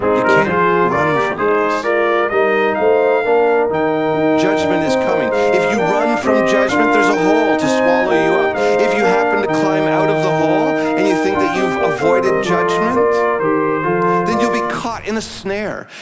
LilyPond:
<<
  \new Staff \with { instrumentName = "trumpet" } { \time 4/4 \tempo 4 = 130 gis'8 ais'8 c''4 d''4 c''4 | d''4 dis''4 f''2 | g''2.~ g''8 f''8~ | f''8 g''8 f''8 dis''4 f''4 g''8~ |
g''8 gis''4 g''4 f''4.~ | f''8 g''2. f''8 | g''2 f''8 dis''8 d''8 dis''8 | d''4 c''2 d''4 | }
  \new Staff \with { instrumentName = "horn" } { \time 4/4 dis'4 gis'4 ais'4 dis'4 | f'4 ais'4 c''4 ais'4~ | ais'2~ ais'8 c''4.~ | c''8 d''4 c''4 ais'4.~ |
ais'8 c''4 g'4 c''4 ais'8~ | ais'1~ | ais'4 dis''8 d''8 c''8 ais'8 a'4 | ais'2 a'4 ais'4 | }
  \new Staff \with { instrumentName = "trombone" } { \time 4/4 c'4 f'4. g'8 gis'4 | ais'4 dis'2 d'4 | dis'1~ | dis'8 d'4 g'4 f'4 dis'8~ |
dis'2.~ dis'8 d'8~ | d'8 dis'2.~ dis'8~ | dis'8 f'8 g'4 c'4 f'4~ | f'4 g'4 f'2 | }
  \new Staff \with { instrumentName = "tuba" } { \time 4/4 gis8 g8 f4 ais4 gis4~ | gis4 g4 a4 ais4 | dis4 dis'4 d'8 c'8 ais8 gis8~ | gis8 ais4 c'4 d'4 dis'8~ |
dis'8 c'4 ais4 gis4 ais8~ | ais8 dis2 dis'4.~ | dis'8 d'8 c'8 ais8 a8 g8 f4 | ais4 dis4 f4 ais4 | }
>>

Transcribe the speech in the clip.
You can't run from this. Judgment is coming. If you run from judgment, there's a hole to swallow you up. If you happen to climb out of the hole and you think that you've avoided judgment, then you'll be caught in a snare.